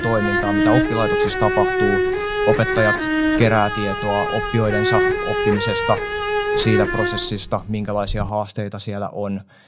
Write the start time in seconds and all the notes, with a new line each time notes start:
0.00 F4
0.42 D#4
0.85 G#4
1.28 F#4
2.13 G#4
2.56 F#4
2.76 F4
2.98 D#4
3.42 G#4
4.70 F#4
5.11 G#4
5.55 A#4
5.97 G#4
6.63 F#4
6.85 F4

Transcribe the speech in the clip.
toimintaa, mitä oppilaitoksissa tapahtuu. Opettajat kerää tietoa oppijoidensa oppimisesta, siitä prosessista, minkälaisia haasteita siellä on